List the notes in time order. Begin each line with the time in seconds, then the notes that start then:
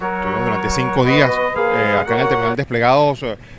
0.00 F#3 F#4 A#4 C#5
1.01 B3 B4 D#5
1.54 A#3 G#4 F5
1.80 G#3
2.04 A#3 F#4 C#5 F#5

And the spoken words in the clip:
Tuvimos durante cinco días eh, acá en el terminal desplegados eh,